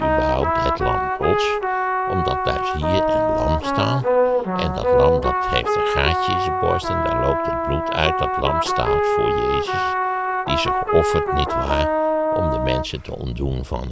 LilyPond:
\new Staff \with { instrumentName = "trombone" } { \time 4/4 \tempo 4 = 149 dis'4 e'4 fis'4 gis'4 | fis'2. dis'4~ | dis'4 cis'4 b4 fis4 | b4 fis'4 gis'4 fis'4~ |
fis'4 e'2. | fis'4 e'8 fis'8 gis'2 | fis'2 e'8 fis'8 gis'4 | fis'8 e'8 dis'2. | }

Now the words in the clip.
überhaupt het lam gods? Omdat daar zie je een lam staan. En dat lam dat heeft een gaatje in zijn borst en daar loopt het bloed uit. Dat lam staat voor Jezus, die zich offert, nietwaar, om de mensen te ontdoen van